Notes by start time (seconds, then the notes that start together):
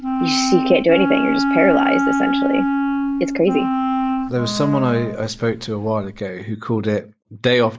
0.00 C4
0.85 C#4
3.43 C4
4.33 G#3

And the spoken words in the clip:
you just, you can't do anything. You're just paralyzed essentially. It's crazy. There was someone I, I spoke to a while ago who called it day off